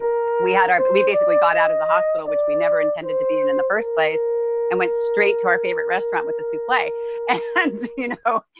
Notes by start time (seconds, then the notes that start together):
0.00 A#4
0.76 C5
1.12 D5
1.48 D#5
2.25 D5
3.02 C5
3.75 A#4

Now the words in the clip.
We had our, we basically got out of the hospital, which we never intended to be in in the first place, and went straight to our favorite restaurant with the souffle and, you know,